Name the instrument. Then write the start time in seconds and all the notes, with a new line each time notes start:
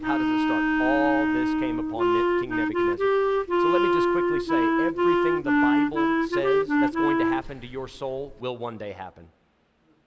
clarinet
0.00 D#4
1.96 F4
2.46 D#4
2.71 F4
2.96 G4
3.47 F4
4.44 E4
4.94 F4
5.42 D4
5.91 E4
6.29 F4
6.42 G4
6.65 D4
6.91 E4